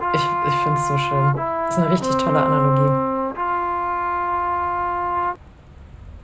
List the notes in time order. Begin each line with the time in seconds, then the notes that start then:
0.00 F4
1.36 E4
2.00 C4
3.35 F4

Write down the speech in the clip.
Ich, ich finde es so schön. Das ist eine richtig tolle Analogie.